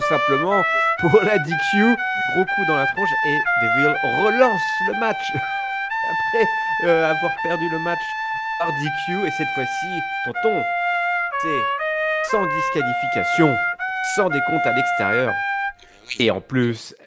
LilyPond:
\new Staff \with { instrumentName = "trumpet" } { \time 4/4 \tempo 4 = 122 d''4 e''4 fis''4 g''4 | fis''4 g''4 a''4 f''4 | g''4 a''4 g''2 | a''2 g''4 a''4~ |
a''2 g''2~ | g''4 f''2 cis''4 | dis''4 c''4 f''2 | fis''4 f''2 g''4 | }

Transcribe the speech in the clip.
simplement pour la DQ. Gros coup dans la tronche et Deville relance le match. Après euh, avoir perdu le match DQ. Et cette fois-ci, tonton, c'est sans disqualification, sans décompte à l'extérieur. Et en plus,